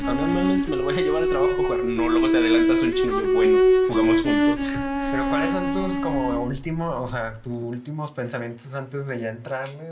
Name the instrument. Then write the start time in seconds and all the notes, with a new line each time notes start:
viola
0.00 C#4
0.67 F#4
1.96 E4
2.92 F#4
3.10 G4
3.24 F#4
3.93 E4
4.25 D4
4.56 C#4